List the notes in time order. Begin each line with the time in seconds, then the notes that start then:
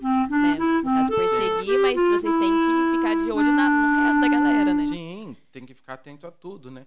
0.00 C4
0.28 D4
0.56 E4
0.82 C4
1.09 A4
1.65 G4
1.93 F4
2.22 E4
3.32 D4